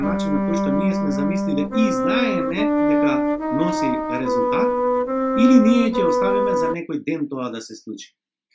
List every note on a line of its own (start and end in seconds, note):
0.01 1.69 G3
1.69 2.54 C4
2.55 3.38 D4
3.38 4.23 D#4
4.23 5.05 B3
5.05 5.90 C4
5.92 6.74 B3